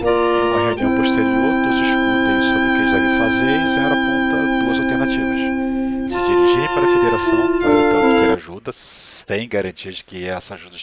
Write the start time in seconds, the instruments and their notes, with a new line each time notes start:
0.00 tuba A#3, clarinet F4, saxophone D5, violin A#5
0.76 tuba C4, clarinet E4, saxophone C5, violin G5
6.10 tuba F4, clarinet F4, violin A5
7.23 tuba E4
7.59 tuba D4, saxophone A4, violin F5
7.98 tuba C4, clarinet E4